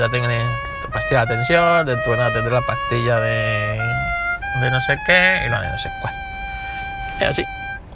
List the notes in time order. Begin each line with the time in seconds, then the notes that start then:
0.00 C#5
0.91 D#5
1.25 F5
1.90 D#5
2.49 C#5
3.13 D#5
3.78 F5
4.41 G5
4.96 G#5
5.62 G5